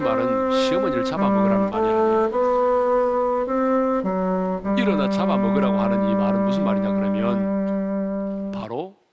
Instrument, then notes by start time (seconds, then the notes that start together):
bassoon
0.00 C4
1.16 G3
1.71 A3
2.31 B3
3.46 C4
4.03 F#3
4.63 G3